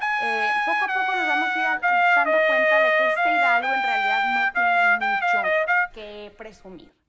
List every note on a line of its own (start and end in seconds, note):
0.00 0.88 G#5
0.88 1.79 F#5
1.82 2.25 F5
2.25 3.16 D#5
3.16 3.61 F5
3.62 4.52 G5
4.54 5.00 F5
5.00 5.21 G5
5.21 5.43 F5
5.43 5.65 D#5
5.67 5.89 F5